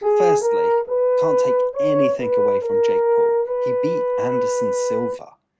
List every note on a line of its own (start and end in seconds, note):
0.01 0.41 G#4
0.41 0.85 A#4
0.87 1.73 B4
1.73 2.17 C#5
2.19 2.61 B4
2.61 3.47 A#4
3.47 5.21 B4